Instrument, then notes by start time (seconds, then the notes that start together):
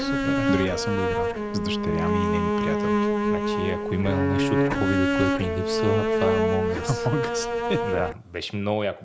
cello
0.00 C#4
0.67 A#3
1.34 G#3
4.04 C#3
4.74 C#4
5.40 A3
6.78 A#3